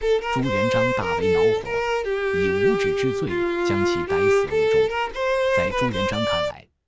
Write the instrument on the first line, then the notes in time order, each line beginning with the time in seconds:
violin
0.01 A4
0.21 A#4
0.44 C5
1.01 A#4
1.21 A4
1.65 A#4
2.04 G4
3.28 F4
4.07 G4
4.50 A4
4.89 A#4
5.14 C5
5.70 B4
5.93 C5
6.12 D5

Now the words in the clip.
朱元璋大为恼火，以无止之罪将其逮死狱中。在朱元璋看来，